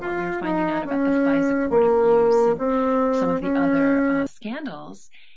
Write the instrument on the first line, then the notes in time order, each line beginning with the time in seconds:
bassoon
0.00 F4
0.42 D#4
0.85 C#4
1.70 A#3
2.58 C4
3.41 C#4